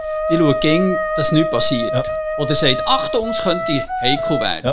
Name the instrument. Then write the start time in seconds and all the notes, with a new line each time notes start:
flute
0.00 D#5
3.21 E5
3.87 F#5
4.15 E5